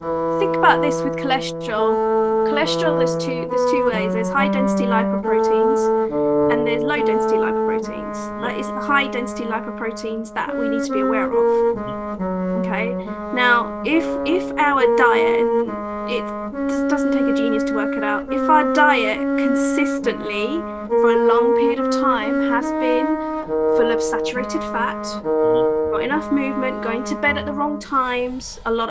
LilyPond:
\new Staff \with { instrumentName = "bassoon" } { \time 4/4 \tempo 4 = 69 e2 a4 e4 | b8 fis8 g4 a4 d4 | a4 gis2. | cis'8 c'8 ais8 gis8 fis4 gis4 |
cis4 ais4 gis4 cis'4~ | cis'4 c'4 cis'4 gis4 | ais4 c'8 cis'8 dis'4 dis4 | gis4 dis4 gis2 | }